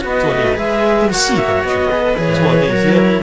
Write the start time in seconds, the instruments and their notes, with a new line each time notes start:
0.00 cello B3 F#4, viola B4
0.07 clarinet D#5
0.32 cello A3
0.55 cello G#3 G#4, clarinet E5
1.08 cello A#3 F#4, viola C#5, clarinet F#5
1.36 clarinet E5
1.63 cello B3, clarinet D#5
1.91 cello G#4, viola B4
2.01 cello A4
2.17 cello E3 G#4, clarinet C#5
2.66 cello F#3 F#4, viola A#4
2.96 cello E4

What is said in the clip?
做这种更细分的市场，对做这些